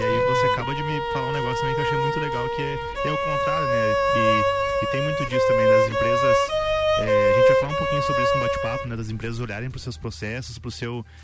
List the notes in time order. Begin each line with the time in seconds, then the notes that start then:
0.00 B4
0.60 A#4
2.95 C#5
5.30 C5
5.91 C#5
6.48 D#5
7.06 C5
7.69 C#5